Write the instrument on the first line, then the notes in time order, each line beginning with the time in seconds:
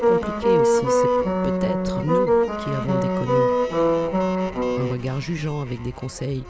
bassoon
0.00 A#3
0.21 G#3
0.41 A#3
0.83 B3
1.23 F#3
2.05 B3
2.25 A#3
2.46 G#3
2.86 F#3
3.25 B3
3.70 E3
4.11 F#3
4.52 B2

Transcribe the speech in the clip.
compliqué aussi. C'est peut-être nous qui avons déconné. Un regard jugeant avec des conseils